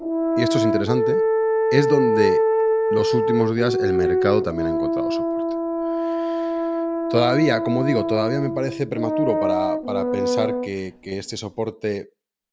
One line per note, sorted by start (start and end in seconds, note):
0.00 0.85 E4
0.85 3.54 A4
3.57 4.46 F#4
4.48 8.93 E4
8.93 9.83 D#4
9.83 10.72 B3